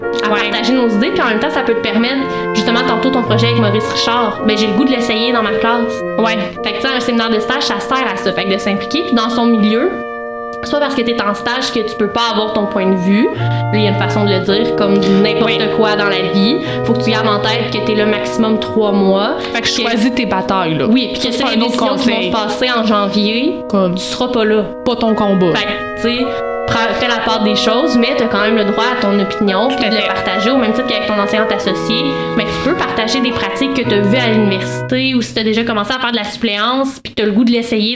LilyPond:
<<
  \new Staff \with { instrumentName = "trumpet" } { \time 4/4 \tempo 4 = 55 ais'2 c''4 cis''4 | dis''2 d''2~ | d''2.~ d''8. dis''16~ | dis''16 f''4 dis''2~ dis''8.~ |
dis''4~ dis''16 fis''2~ fis''8.~ | fis''2. dis''4 | e''4 dis''4 e''4 fis''8 e''8 | dis''4 cis''2 b'4 | }
  \new Staff \with { instrumentName = "horn" } { \time 4/4 f'4 ais'4 a'4 ais'4 | a'8 ais'8 c''4 ais'2~ | ais'1~ | ais'8. gis'8 g'2 gis'8.~ |
gis'16 fis'2 b'4.~ b'16~ | b'1 | cis''4 b'2 cis''4~ | cis''8 b'4. ais'4 fis'4 | }
  \new Staff \with { instrumentName = "trombone" } { \time 4/4 cis'2 f'2 | fis'4 f'2.~ | f'2.~ f'16 dis'8.~ | dis'16 d'4 ais2 b8.~ |
b16 dis'4 cis'4 dis'4.~ dis'16~ | dis'2. gis'4 | fis'2 gis'4 fis'4~ | fis'8 gis'16 a'16 gis'4 fis'8 e'8 dis'4 | }
  \new Staff \with { instrumentName = "tuba" } { \time 4/4 ais4 fis4 f4 ais,8 cis'8 | c'8 ais8 a8 f8 ais2~ | ais1~ | ais16 ais,4 dis2 b,8.~ |
b,16 b4 ais4 b4.~ b16~ | b1 | ais4 b4 gis4 ais4 | b4 e4 fis4 b,4 | }
>>